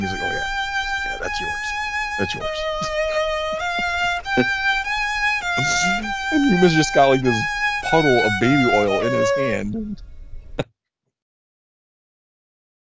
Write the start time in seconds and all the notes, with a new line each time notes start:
0.00 G5
1.23 G#5
2.40 D#5
3.59 F5
4.24 G5
4.84 G#5
5.41 F5
6.02 G5
7.24 G#5
7.82 F#5
8.41 F5
8.87 D#5
9.02 C#5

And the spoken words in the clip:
He's like, "Oh yeah, like, yeah, that's yours, that's yours." and Yuma's just got like this puddle of baby oil in his hand.